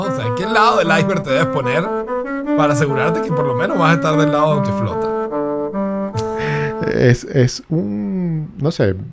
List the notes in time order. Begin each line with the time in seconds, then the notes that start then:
0.02 C4
0.21 B3
0.41 A3
0.83 G3
1.27 C4
1.61 B3
1.83 A3
2.06 B3
2.23 C#4
2.44 D4
2.87 A3
3.28 B3
3.67 C#4
4.09 D4
4.49 G3
4.88 A3
5.29 D3
5.72 G3
6.12 A3